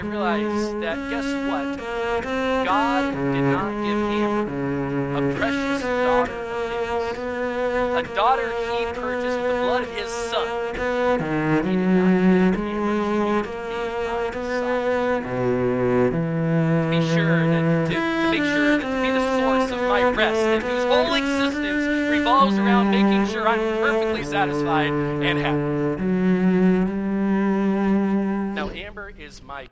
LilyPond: \new Staff \with { instrumentName = "cello" } { \time 4/4 \tempo 4 = 67 gis4 cis'4 ais8 c'8 cis'8 cis8 | gis4 cis4 cis'8 b8 ais4 | b4 ais4 b4 ais4 | b8 dis8 fis4 gis4 ais4 |
b4 b,4 e2 | e'8 d'8 c'4 b8 a8 b8 cis'8 | d'4 g4 a4 d4~ | d4 fis4 g2 | }